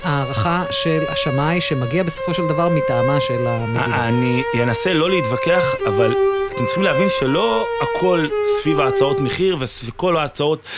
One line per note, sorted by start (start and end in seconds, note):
0.00 2.16 C#5
2.16 3.59 C5
3.59 5.04 A#4
5.07 5.79 C5
5.79 6.51 G4
6.52 7.24 C5
7.25 8.28 A#4
8.28 8.64 G#4
8.64 9.36 G4